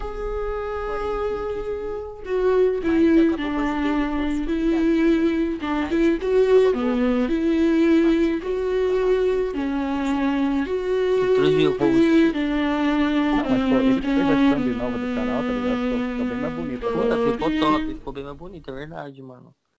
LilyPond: \new Staff \with { instrumentName = "viola" } { \time 4/4 \tempo 4 = 107 gis'1 | fis'4 e'4 d'2 | e'2 d'8 e'8 fis'4 | b4 e'2 fis'4~ |
fis'4 cis'2 fis'4~ | fis'4 e'4 d'2 | c'4 cis'4 b2~ | b2 ais4 dis'4 | }